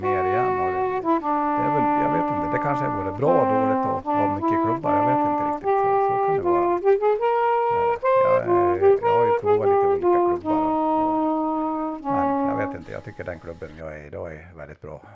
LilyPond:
\new Staff \with { instrumentName = "saxophone" } { \time 4/4 \tempo 4 = 150 fis'2~ fis'8 e'8 d'4~ | d'1 | c'2 d'4 e'4 | d'2 g'2 |
f'4 g'8 gis'8 ais'2 | c''4 f'4 g'8 ais'4 gis'8 | g'4 f'4 dis'2~ | dis'2 cis'2 | }